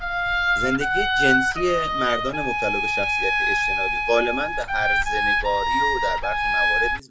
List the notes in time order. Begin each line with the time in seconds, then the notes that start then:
0.00 F5
0.79 F#5
1.55 D#5
2.32 G#5
4.67 G5
5.05 G#5
5.43 A#5
6.22 G#5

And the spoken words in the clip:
زندگی جنسی مردان مبتلا به شخصیت اجتنابی غالبا به هرزنگاری و در برخی موارد نیز